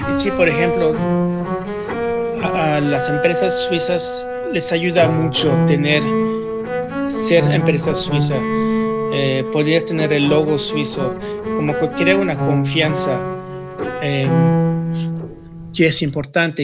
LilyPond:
\new Staff \with { instrumentName = "double bass" } { \time 4/4 \tempo 4 = 126 cis'8 c'8 ais4 f4 fis8 gis8 | ais4 fis4 b2~ | b2~ b8 b,4 e8~ | e8 a4. b8 cis'8 a8 d8 |
e8 fis8 d8 a2~ a8~ | a4 gis8 fis8 gis8 a8 fis8 gis8 | a8 b8 cis'4 cis4 fis4~ | fis4 b4 e2 | }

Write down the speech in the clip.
y si, por ejemplo, a, las empresas suizas les ayuda mucho tener, ser empresa suiza, eh, poder tener el logo suizo, como que crea una confianza em, que es importante